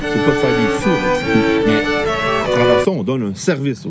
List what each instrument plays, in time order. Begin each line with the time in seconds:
0.00 cello D4, viola D4, violin A4 F#5
0.44 cello C#4
0.80 cello B3, violin B4 G5
1.21 cello C#4, viola E4, violin A4
1.61 cello D4, viola D4, violin F#5
1.83 viola A4, violin D5
2.06 cello A3, violin C#5 E5
2.26 viola G4
2.44 cello B3, viola F#4, violin B4 D5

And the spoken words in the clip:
C'est pas de faire des sous avec ça. Mais à travers ça, on donne un service aux.